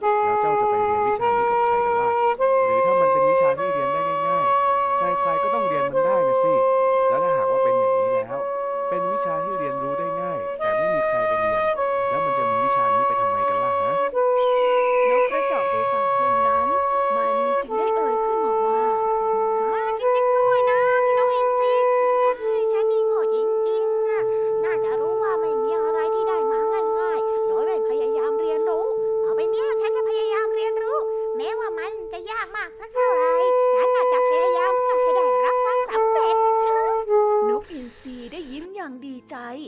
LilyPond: \new Staff \with { instrumentName = "saxophone" } { \time 4/4 \tempo 4 = 51 gis'4 ais'4 c''4 cis''4~ | cis''4 c''2 cis''4~ | cis''4 dis''4 cis''2 | b'4 cis''2 a'4~ |
a'4 b'2 a'4~ | a'1~ | a'1 | b'2~ b'8 a'4 gis'8 | }